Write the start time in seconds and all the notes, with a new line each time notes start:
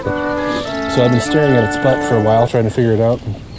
0.00 B3 D4 F#4 D5
0.35 G#4
0.62 A3 C#4 A4 E5
1.23 D4 F#5
1.87 D3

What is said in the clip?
But so I've been staring at its butt for a while, trying to figure it out.